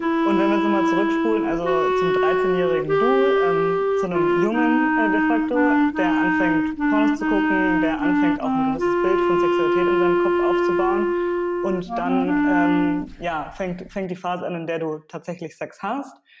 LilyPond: \new Staff \with { instrumentName = "clarinet" } { \time 4/4 \tempo 4 = 147 e'1 | fis'2. g'4~ | g'2 f'4 dis'4~ | dis'4. d'4 dis'4.~ |
dis'8 d'4 dis'2 d'8~ | d'8 c'4 f'2~ f'8~ | f'1~ | f'4 ais8 c'8 d'2 | }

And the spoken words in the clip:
Und wenn wir jetzt nochmal zurückspulen, also zum 13-jährigen Du, ähm, zu einem Jungen äh, de facto, der anfängt Pornos zu gucken, der anfängt auch ein gewisses Bild von Sexualität in seinem Kopf aufzubauen und dann ähm, ja fängt fängt die Phase an, in der du tatsächlich Sex hast.